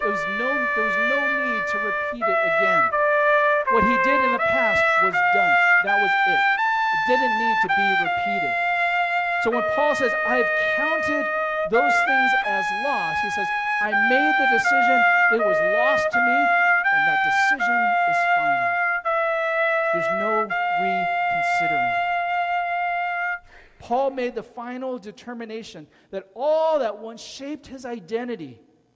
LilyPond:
\new Staff \with { instrumentName = "trumpet" } { \time 4/4 \tempo 4 = 82 d''2. e''4 | d''4 c''4 e''4 f''4 | g''4 a''4. g''8 f''4~ | f''4 dis''2. |
f''8 g''8 gis''2 g''4 | f''4 dis''4 f''4 g''4 | f''2 e''2 | f''1 | }